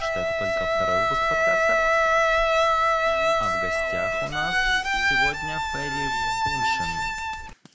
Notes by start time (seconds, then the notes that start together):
0.00 E5
4.31 F#5
4.84 G5
5.33 A5